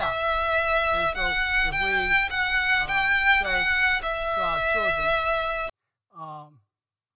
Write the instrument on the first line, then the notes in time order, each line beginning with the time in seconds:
violin
0.00 E5
1.14 F#5
1.71 G5
2.30 F#5
2.88 G5
3.44 F#5
4.02 E5